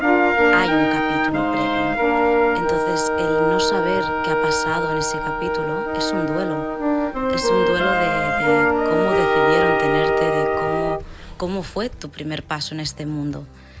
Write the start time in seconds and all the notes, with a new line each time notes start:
0.00 D4 F4 A#4 F5
0.35 A#3 D4
0.67 D#4 G5
1.32 G#3 C5 F5
1.96 A#3 D4 A#4
2.60 D#3 D#4 G5
5.84 D#4
6.78 D4
7.13 C4 C5
7.41 A#3
7.78 G#3 F5
8.41 A#3 D4 A#4
8.76 D#5
9.07 D#3 G4